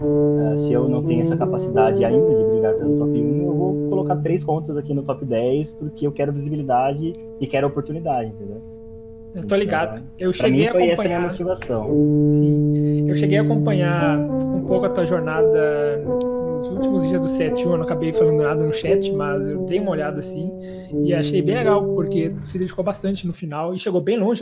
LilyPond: \new Staff \with { instrumentName = "tuba" } { \time 4/4 \tempo 4 = 86 d4. e8 fis8 g8 a4 | d2 a2~ | a1~ | a1~ |
a4 d2. | d'8 c'8 b4 a4 b4 | c'4 b4 a4 g4 | fis2 d4 g4 | }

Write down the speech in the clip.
Uh, se eu não tenho essa capacidade ainda de brigar pelo top 1, eu vou colocar três contas aqui no top 10, porque eu quero visibilidade e quero oportunidade, entendeu? Eu tô ligado. Então, eu cheguei a acompanhar. Essa minha motivação. Sim. Eu cheguei a acompanhar um pouco a tua jornada nos últimos dias do 7 eu não acabei falando nada no chat, mas eu dei uma olhada assim. E achei bem legal, porque tu se dedicou bastante no final e chegou bem longe